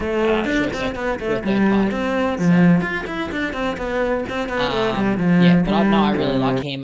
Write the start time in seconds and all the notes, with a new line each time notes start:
0.00 A3
0.44 D4
0.73 C4
0.95 B3
1.19 A3
1.44 G3
1.91 C4
2.38 F3
2.81 F4
3.06 E4
3.31 D4
3.53 C4
3.77 B3
4.29 C4
4.48 B3
4.71 A3
4.95 G3
5.17 F3
5.66 G3
6.17 C3